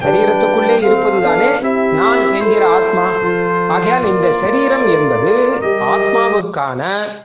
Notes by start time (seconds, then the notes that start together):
0.00 G3 D4 B4 G5
0.81 A3 C4 A4 F5
1.23 B3 D4
1.60 C4 E4 G4 E5
2.39 A3 A4 C5
3.21 F3 F4
3.99 A#3 A#4 D5
4.80 A3
5.61 G3 G4 D#5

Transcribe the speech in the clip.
சரீரத்துக்குள்ளே இருப்பது தானே நான் என்கிற ஆத்மா. ஆகையால் இந்த சரீரம் என்பது ஆத்மாவுக்கான